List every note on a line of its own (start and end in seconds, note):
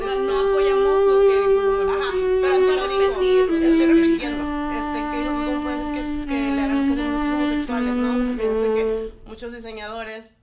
0.00 2.09 G4
2.09 2.78 F#4
2.79 3.14 G4
3.15 3.48 F#4
3.48 4.18 E4
4.21 6.27 D4
6.27 6.96 C#4
6.96 7.66 D4
7.68 8.38 B3
8.38 9.07 A3